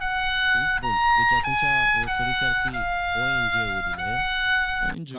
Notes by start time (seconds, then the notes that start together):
0.00 F#5
0.82 A#5
1.43 G#5
2.07 F#5
2.72 F5
3.97 F#5